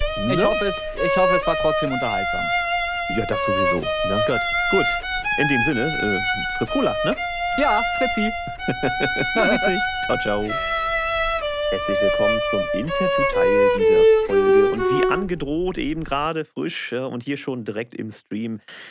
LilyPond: \new Staff \with { instrumentName = "violin" } { \time 4/4 \tempo 4 = 126 dis''2 cis''4 dis''4 | f''2. cis''4 | dis''4 f''4. fis''8 gis''4 | fis''2 dis''4 f''4~ |
f''2 fis''2~ | fis''2 e''2 | d''2. cis''4 | b'4 a'4 g'4 fis'4 | }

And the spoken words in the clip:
Ich, Ne? hoffe, es, ich hoffe, es war trotzdem unterhaltsam. Ja, das sowieso. Ne? Gut. Gut. In dem Sinne, äh, friss Cola, ne? Ja, Fritzi. Man sieht sich. Ciao, ciao. Herzlich willkommen zum Interviewteil dieser Folge. Und wie angedroht, eben gerade frisch äh, und hier schon direkt im Stream,